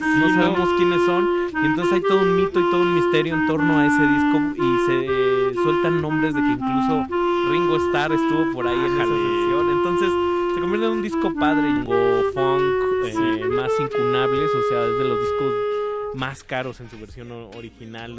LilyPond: \new Staff \with { instrumentName = "clarinet" } { \time 4/4 \tempo 4 = 119 dis'4 f'2 dis'8 f'8 | g'4 f'4. dis'8 d'4~ | d'4 f'4 g'4 f'4 | dis'8 d'8 c'4 f'2 |
e'4 f'2.~ | f'2 e'8 d'4 g'8~ | g'8 fis'4. e'8 fis'16 gis'16 a'8 gis'8~ | gis'1 | }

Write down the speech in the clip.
Sí, no no. sabemos quiénes son. Y entonces hay todo un mito y todo un misterio en torno a ese disco. Y se sueltan nombres de que incluso Ringo Starr estuvo por ahí en esa sesión. Entonces se convierte en un disco padre. Ringo Funk, eh, más incunables. O sea, es de los discos más caros en su versión original.